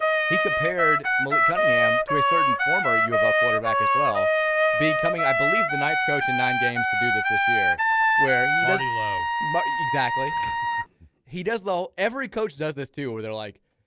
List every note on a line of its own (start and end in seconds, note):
0.00 0.75 D#5
0.77 1.03 E5
1.03 1.29 F#5
1.30 1.55 E5
1.55 2.07 D#5
2.07 2.58 C#5
2.58 2.84 F#5
2.84 3.09 E5
3.11 3.63 D#5
3.63 4.14 C#5
4.14 5.17 D#5
5.17 5.68 E5
5.68 6.20 F#5
6.20 6.71 G5
6.75 7.24 F#5
7.24 7.76 G5
7.78 8.27 A5
8.27 8.78 F#5
8.78 10.85 A#5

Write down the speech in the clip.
He compared Malik Cunningham to a certain former U of L quarterback as well, becoming, I believe, the ninth coach in nine games to do this this year, where he Marty does Lowe. Mar- exactly. he does the whole, every coach does this too, where they're like,